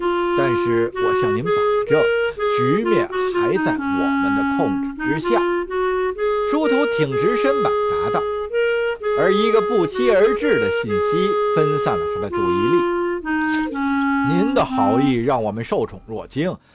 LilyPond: \new Staff \with { instrumentName = "clarinet" } { \time 4/4 \tempo 4 = 127 f'2 fis'4 gis'4 | ais'4 gis'4 f'8 fis'8 f'8 dis'8 | cis'2~ cis'8 dis'8 f'4 | fis'4 gis'4 ais'4 gis'4~ |
gis'2 ais'4 gis'4~ | gis'4 fis'8 gis'8 ais'4 gis'4~ | gis'2 f'2 | dis'4 cis'2 c'4 | }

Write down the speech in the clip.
但是我向您保证，局面还在我们的控制之下。殊途挺直身板答道，而一个不期而至的信息分散了他的注意力。您的好意让我们受宠若惊，